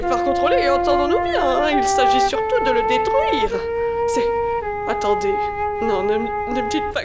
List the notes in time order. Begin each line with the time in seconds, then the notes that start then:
0.01 F4
1.71 G4
2.33 A4
3.49 A#4
4.62 G#4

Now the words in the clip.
par contrôler, entendons-nous bien, hein, il s'agit surtout de le détruire. C'est... Attendez, non, ne, me dites pas